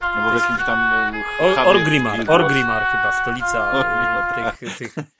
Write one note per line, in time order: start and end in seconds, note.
0.01 0.58 F4
0.58 1.12 F#4
1.12 2.25 G#4
2.25 3.39 F#4
3.39 4.52 F4